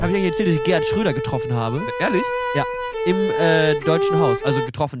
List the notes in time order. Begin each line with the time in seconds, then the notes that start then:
0.01 A4
1.76 B4
2.93 A4
3.82 G4
4.40 A4